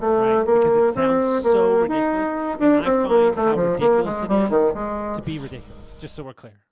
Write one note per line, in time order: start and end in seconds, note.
0.00 0.45 A3
0.45 0.93 A#3
0.95 1.42 C4
1.43 1.87 A#3
1.87 2.58 D#4
2.59 2.82 D4
2.84 3.08 C4
3.08 3.32 A#3
3.36 3.55 A3
3.55 3.78 F3
3.80 4.03 A#3
4.04 4.27 G#3
4.27 4.49 G3
4.49 4.73 D#3
4.74 5.21 G#3